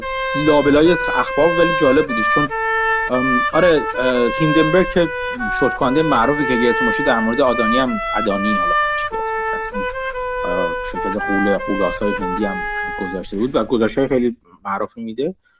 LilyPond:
\new Staff \with { instrumentName = "oboe" } { \time 4/4 \tempo 4 = 145 c''2 b'4 c''4~ | c''4 d''4 a'4. d''8~ | d''8 cis''8 a'8 b'8 c''2 | b'4 fis'4 b'4 a'4~ |
a'2 d''4 e''4 | d''2 a'4. b'8 | c''8 b'2 a'8 g'4 | c''4 b'8 a'8 gis'2 | }